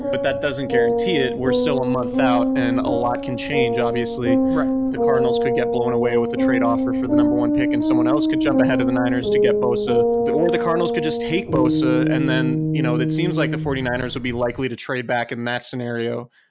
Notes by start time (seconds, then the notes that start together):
0.00 C#4
0.69 A#3
1.44 B3
2.13 C4
2.85 C#4
3.51 A#3
4.24 C4
4.96 A#3
6.35 C4
7.08 D4
7.79 D#4
8.51 C4
9.22 G#3
9.86 A#3
11.49 D#3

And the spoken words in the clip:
But that doesn't guarantee it. We're still a month out, and a lot can change, obviously. Right. The Cardinals could get blown away with a trade offer for the number one pick, and someone else could jump ahead of the Niners to get Bosa. Or the Cardinals could just take Bosa, and then, you know, it seems like the 49ers would be likely to trade back in that scenario.